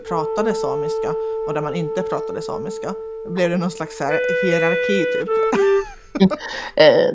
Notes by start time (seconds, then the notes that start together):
0.00 A4
4.08 B4
5.26 A4
5.54 G4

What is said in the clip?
pratade samiska och där man inte pratade samiska? Blev det någon slags hierarki typ? Eh,